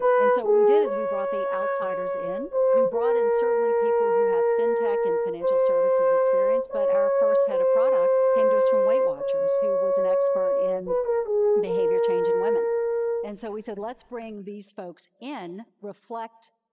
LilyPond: \new Staff \with { instrumentName = "horn" } { \time 4/4 \tempo 4 = 144 b'4 gis'4 cis''2~ | cis''2 c''4 ais'4~ | ais'1~ | ais'4 c''2. |
cis''2 c''2~ | c''2 cis''2~ | cis''2 b'8 ais'8 gis'4 | ais'1 | }